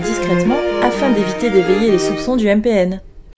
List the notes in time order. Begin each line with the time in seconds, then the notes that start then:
0.00 G#3 F4 G#4 F5
0.15 C5
0.22 F3 C5
0.44 A#3 A#4 D5
0.69 G#3
0.93 G3 D#4 D#5
1.17 D#3
1.39 A#3 F5
1.61 D4 G#4
1.85 D#3 D#4 G4 D#5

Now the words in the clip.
discrètement afin d'éviter d'éveiller les soupçons du MPN.